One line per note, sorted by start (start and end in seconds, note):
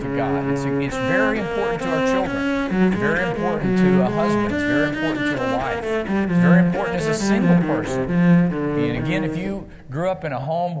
0.00 0.90 C#3
0.90 1.35 C4
1.37 1.79 A#3
1.79 2.24 C4
2.26 2.70 C#4
2.70 2.92 F#3
2.94 3.16 G#3
3.17 3.35 A#3
3.35 3.57 G#3
3.63 4.05 F#3
4.05 4.50 G#3
4.50 4.94 D4
4.94 5.15 D#4
5.15 5.37 D4
5.37 5.59 C4
5.61 5.83 A#3
5.83 6.05 A3
6.07 6.28 G3
6.28 6.72 F3
6.76 6.98 A#3
6.98 7.19 A3
7.19 7.41 G3
7.41 7.61 F3
7.61 7.83 D#3
7.86 8.08 C3
8.08 8.50 F3
8.50 8.95 D3
8.99 9.44 D#3